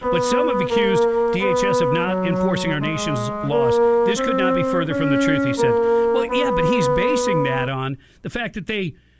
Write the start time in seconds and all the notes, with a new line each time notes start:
0.01 B3
0.68 A#3
1.39 B3
2.05 F#3
2.80 G#3
3.50 A#3
4.15 C4
4.89 C#4
5.57 A#3
6.28 B3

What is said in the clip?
But some have accused DHS of not enforcing our nation's laws. This could not be further from the truth, he said. Well, yeah, but he's basing that on the fact that they